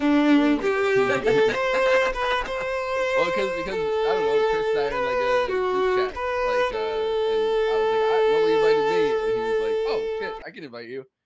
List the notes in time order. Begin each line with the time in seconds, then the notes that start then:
0.00 D4
0.61 G4
1.23 A4
1.51 C5
2.13 B4
2.46 C5
3.71 A4
4.90 B4
5.48 F#4
6.15 B4
6.72 A4